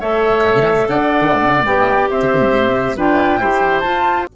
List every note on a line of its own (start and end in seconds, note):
0.00 0.88 A3
0.00 1.64 A4
0.00 0.88 C#5
0.00 0.88 E5
0.88 1.64 D4
0.88 2.10 D5
0.88 1.64 F#5
1.65 2.09 B3
1.65 2.97 G4
1.65 2.09 G5
2.10 2.97 C4
2.10 2.96 C5
2.10 2.98 E5
2.96 3.40 D4
2.96 3.41 F4
2.96 3.40 B4
2.96 3.80 G5
3.40 3.83 E4
3.40 3.84 G4
3.40 4.27 C5
3.80 4.27 F4
3.80 4.24 A5